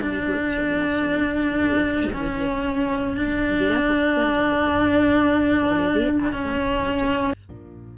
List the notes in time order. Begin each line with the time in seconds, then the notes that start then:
0.00 D4
2.13 C#4
3.16 D4
6.32 C#4